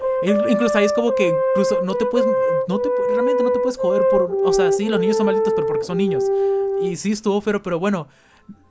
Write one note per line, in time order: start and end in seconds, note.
0.00 0.27 C5
0.27 1.07 D5
1.07 1.87 C5
1.89 2.14 B4
2.14 2.67 C5
2.69 3.76 B4
3.77 4.28 C5
4.28 4.81 G4
4.81 5.88 A4
5.89 6.96 G4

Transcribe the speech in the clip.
incluso ahí es como que incluso no te puedes no te realmente no te puedes joder por, o sea, sí, los niños son malditos, pero porque son niños. Y sí estuvo feo, pero bueno,